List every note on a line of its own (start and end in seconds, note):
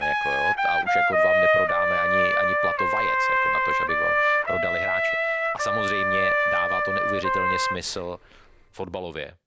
0.00 0.56 G#5
0.57 0.84 G5
0.86 1.12 F5
1.12 1.67 D#5
1.67 2.78 D5
2.78 3.88 C5
3.88 4.43 D5
4.46 5.57 E5
5.58 7.23 D5
7.23 7.79 C5